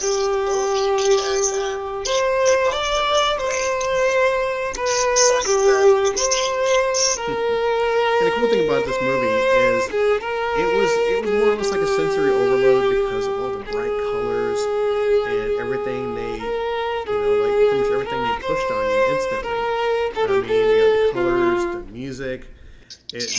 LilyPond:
\new Staff \with { instrumentName = "violin" } { \time 4/4 \tempo 4 = 88 g'2. c''4 | d''4 c''2 b'4 | g'4 c''4. ais'4.~ | ais'4 c''4. gis'8 ais'4~ |
ais'8 gis'8 g'2. | gis'1 | ais'4 gis'4. ais'8 c''4~ | c''8 ais'4 a'16 g'16 a'4 f'4 | }